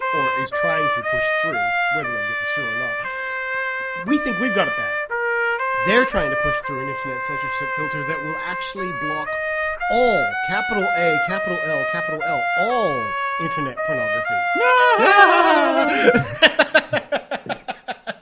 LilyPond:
\new Staff \with { instrumentName = "trumpet" } { \time 4/4 \tempo 4 = 118 c''4 d''4 dis''4 f''4 | d''2 c''2 | d''2 ais'4 c''4 | d''4 c''2.~ |
c''4~ c''16 cis''4 dis''4 f''8.~ | f''16 fis''4 f''4 dis''4.~ dis''16 | f''4 cis''2 dis''4 | f''4 dis''2 f''4 | }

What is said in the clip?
or is trying to push through, whether they'll get this through or not. We think we've got it bad. They're trying to push through an internet censorship filter that will actually block all capital A, capital L, capital L, all internet pornography.